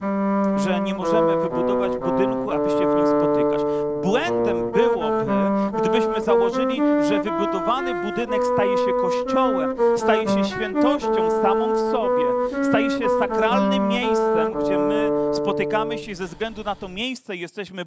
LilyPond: \new Staff \with { instrumentName = "bassoon" } { \time 4/4 \tempo 4 = 120 g2 e4 b,4 | c4 d2.~ | d8 ais,4 ais8 a8 g4 a8~ | a8 ais8 c'8 d'4 e'4 f'8~ |
f'8 b2 c'4 ais8 | a8 g8 fis'8 d'8 a2 | b4 cis'4 b8 a8 g4 | a4 d2. | }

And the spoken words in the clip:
Że nie możemy wybudować budynku, aby się w nim spotykać. Błędem byłoby, gdybyśmy założyli, że wybudowany budynek staje się kościołem, staje się świętością samą w sobie, staje się sakralnym miejscem, gdzie my spotykamy się ze względu na to miejsce jesteśmy